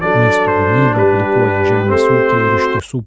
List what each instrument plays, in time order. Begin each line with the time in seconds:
0.00 tuba F#3, trombone D4, horn A4, trumpet D5
0.47 trumpet C5
0.93 tuba G3, horn G4, trumpet B4
1.86 tuba A3, trombone C4, trumpet C5
2.36 horn F#4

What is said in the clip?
maisto gamybą, blokuoja žemės ūkį ir iš tiesų